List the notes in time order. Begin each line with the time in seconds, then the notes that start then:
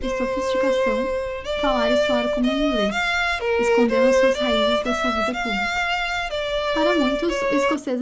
0.02 C5
1.44 D5
2.43 D#5
2.91 F5
3.40 A#4
3.88 C5
4.35 D5
4.85 E5
5.33 F5
6.30 D5
7.28 C#5